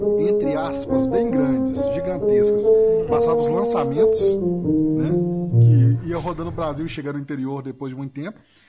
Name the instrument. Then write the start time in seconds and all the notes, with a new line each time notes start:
tuba
0.00 G#3
0.42 C#4
0.88 C4
1.10 A#3
1.30 C4
1.75 C#4
2.20 G#3
2.62 A3
3.08 A#3
3.95 A3
4.19 G3
4.40 F3
4.64 D#3
5.07 F3
5.51 A#2